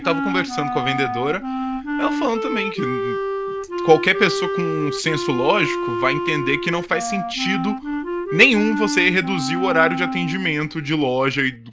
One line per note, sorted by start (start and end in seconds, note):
0.00 0.46 C#4
0.46 1.37 B3
1.39 1.82 C4
1.82 2.28 D4
2.31 2.75 A4
2.75 3.67 G4
3.67 4.10 F4
4.10 5.02 G4
5.03 6.87 F4
6.88 7.34 A#3
7.34 7.79 C4
7.81 8.03 D4
8.03 8.25 F4
8.25 8.48 G4
8.49 9.18 D4
9.18 10.56 C4